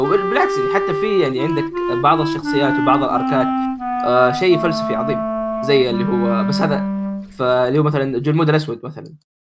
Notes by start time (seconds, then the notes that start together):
0.00 G4
1.34 E4
1.71 F4
2.05 E4
2.41 D4
3.08 C4
3.76 B3
4.47 A3
5.87 G3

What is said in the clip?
وبالعكس يعني حتى في يعني عندك بعض الشخصيات وبعض الأركات آه شيء فلسفي عظيم. زي اللي هو بس هذا فاللي هو مثلا جلمود الأسود مثلا